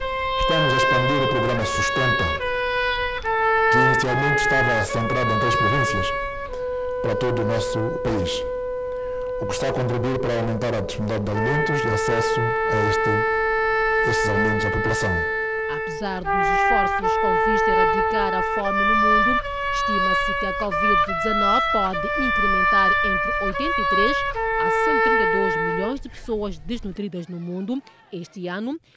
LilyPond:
\new Staff \with { instrumentName = "oboe" } { \time 4/4 \tempo 4 = 74 c''2 cis''4 b'4 | a'4 gis'4 cis''2 | b'1~ | b'2 a'2~ |
a'1 | g'4 a'2 d''4 | cis''4. d''8 e''4 d''4~ | d''4 cis''4 a'2 | }